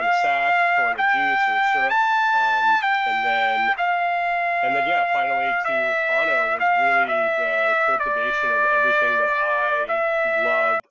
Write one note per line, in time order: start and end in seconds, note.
0.00 0.94 F5
0.97 1.89 G5
1.89 2.81 A5
2.81 3.75 G5
3.77 5.64 F5
5.64 6.58 E5
6.59 7.06 F5
7.07 7.99 E5
7.99 9.87 D5
9.87 10.80 E5